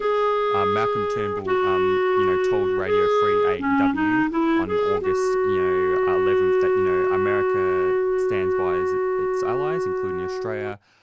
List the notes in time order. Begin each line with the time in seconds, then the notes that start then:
0.00 G#4
1.45 F#4
2.84 G#4
3.58 C#4
3.93 D#4
4.30 E4
4.66 G#4
5.00 F#4